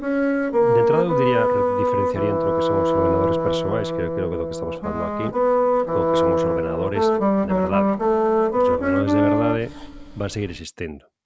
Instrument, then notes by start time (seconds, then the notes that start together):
bassoon
0.00 C#4
0.52 A#3
1.07 B3
2.13 E3
4.81 G#3
5.31 B3
5.86 E3
6.93 A3
7.19 G3
7.48 F#3
7.70 G3
7.98 A3
8.51 B3
8.79 C#4
9.05 D4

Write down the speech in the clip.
De entrada eu diría, diferenciaría entre o que son os ordenadores persoais, que creo que do que estamos falando aquí, co que son os ordenadores de verdade. Porque os ordenadores de verdade van seguir existindo.